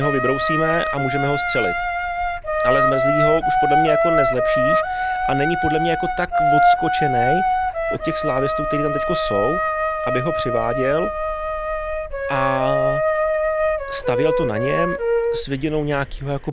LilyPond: \new Staff \with { instrumentName = "flute" } { \time 4/4 \tempo 4 = 124 dis''2 f''2~ | f''4 dis''4 e''4 fis''4 | e''4 dis''4 fis''2~ | fis''4 f''4 fis''2 |
e''8 dis''2.~ dis''8~ | dis''1~ | dis''4 cis''4 dis''2~ | dis''8 cis''8 b'4 cis''4 ais'4 | }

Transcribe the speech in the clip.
ho vybrousíme a můžeme ho střelit. Ale zmrzlýho už podle mě jako nezlepšíš a není podle mě jako tak odskočený od těch slávistů, kteří tam teďko jsou, aby ho přiváděl a stavěl to na něm s viděnou nějakého jako